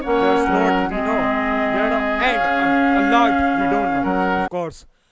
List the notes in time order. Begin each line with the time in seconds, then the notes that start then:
0.00 A#3 C#4 C#5 F#5
0.44 F#3 A#4
0.89 G#3 C4 G#4 D#5
2.25 C#4 F5
3.57 C#3
4.02 F#3 A#4 F#5